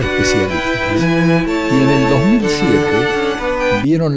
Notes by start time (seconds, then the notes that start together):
0.00 D4 F#4 B4 F#5
0.48 E4 G5
0.98 E3 G#5
1.45 A3 C#5 A5
2.39 D3 D4 A4 F#5
2.90 D4
3.14 C#4
3.37 B3 B4
3.59 G5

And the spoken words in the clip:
especialistas. Y en el 2007 vieron